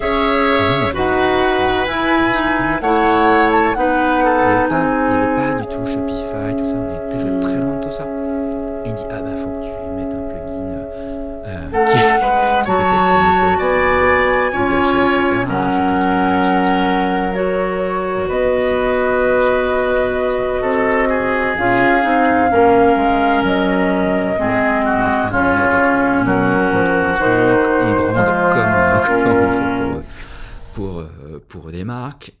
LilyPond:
<<
  \new Staff \with { instrumentName = "flute" } { \time 4/4 \tempo 4 = 64 e''4 fis''4 gis''4 fis''8. a''16 | fis''4 gis''4 e''2~ | e''1~ | e''8 fis''4 a''4 gis''4.~ |
gis''8 fis''2 cis''4 dis''8~ | dis''2. f''4~ | f''4 dis''2 cis''4 | ais'4 c''2 ais'4 | }
  \new Staff \with { instrumentName = "oboe" } { \time 4/4 cis''4 b'2 cis''4 | b'8 a'8 gis'2.~ | gis'1~ | gis'8 a'8 b'8 cis''4 d''4 cis''8~ |
cis''8 ais'2. b'8~ | b'2 a'8 gis'4. | ais'2 gis'8 fis'8 f'4 | fis'2 f'2 | }
  \new Staff \with { instrumentName = "clarinet" } { \time 4/4 gis'4 fis'4 e'8 dis'8 e'4 | dis'2 cis'2~ | cis'1~ | cis'4. fis'2 f'8~ |
f'8 cis'2 fis'4.~ | fis'2. f'8 dis'8 | cis'2 c'4 cis'4~ | cis'4 dis'4 gis8 a8 cis'4 | }
  \new Staff \with { instrumentName = "bassoon" } { \time 4/4 cis'4 dis'4 e'4 a4 | b4 c'4 cis'2~ | cis'1~ | cis'8 a8 gis8 fis4 b4 cis'8~ |
cis'8 fis2. b8~ | b2 c'4 cis'8 c'8 | ais8 gis8 fis4 gis4 cis4 | fis8 f8 dis4 f4 ais,4 | }
>>